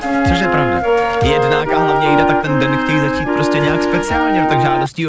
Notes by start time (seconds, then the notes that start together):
0.00 C#4 G#4 F5
0.40 C4 F4
0.80 A#3 A#4 C#5
1.22 G#4 C5
1.64 D#4 G4 A#4 G5
2.02 D4 F4
2.43 C4 D#4 C5 G#5
3.23 D4 F4 A#4
4.07 D#4 G5
4.46 F4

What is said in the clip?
Což je pravda. Jednak a hlavně jde, tak ten den chtějí začít prostě nějak speciálně, no tak žádostí